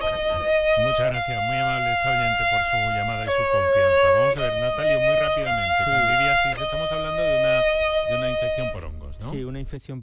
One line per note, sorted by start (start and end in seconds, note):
0.00 1.09 D#5
1.13 3.27 F5
3.27 4.36 C#5
4.37 5.45 D#5
5.45 6.54 F5
6.57 8.75 D#5